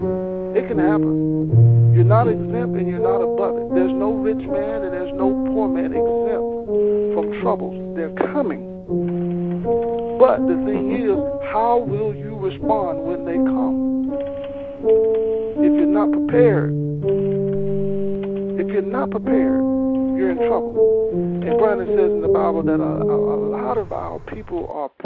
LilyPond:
\new Staff \with { instrumentName = "tuba" } { \time 4/4 \tempo 4 = 81 fis4 dis4 ais,4 f4 | ais4 c'4 cis'4 c'4 | ais4 gis4 fis2 | f4 ais4 c'4 cis'4 |
cis4 cis'4 c'4 cis'4 | a4 d'4 d4 g4~ | g2 c'4. ais8 | a8 f8 ais8 gis8 g8 dis8 gis4 | }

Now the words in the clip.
It can happen. You're not exempt and you're not above it. There's no rich man and there's no poor man exempt from troubles. They're coming. But the thing Mhm. is, how will you respond when they come? If you're not prepared, if you're not prepared, you're in trouble. And Brandon says in the Bible that a, a, a lot of our people are